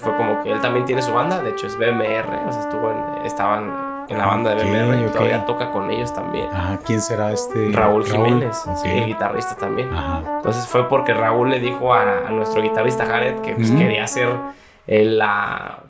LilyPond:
\new Staff \with { instrumentName = "trombone" } { \time 4/4 \tempo 4 = 132 d'4 cis'4 d'4 g'4 | fis'8 e'8 d'2. | cis'4 d'2.~ | d'2. e'4 |
b8 g'8 a'8 g'8 fis'8 e'8 d'4 | e'8 fis'8 g'4 cis'8 d'8 fis'8 e'8 | d'4. cis'8 b4 a4~ | a2 gis4 cis'4 | }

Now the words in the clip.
fue como que él también tiene su banda, de hecho es BMR, o sea, estuvo en, estaban en la banda de BMR, todavía toca con ellos también. Ajá, ¿quién será este? Raúl, Jiménez, el guitarrista también. Ajá. Entonces fue porque Raúl le dijo a, nuestro guitarrista Jared que pues, quería hacer la,